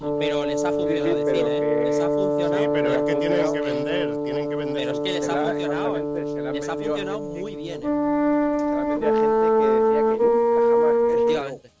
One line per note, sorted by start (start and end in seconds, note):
0.00 7.80 D3
7.81 8.99 D4
8.99 10.17 A3
10.17 11.37 A#3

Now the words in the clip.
Pero les ha funcionado sí, cine, ¿eh? que- Les ha funcionado. Sí, pero es que tienen que vender, tienen que vender. Pero es que les ha funcionado. ¿eh? Les ha funcionado muy bien, ¿eh? Se la han vendido a gente que decía que nunca jamás que eso. Efectivamente.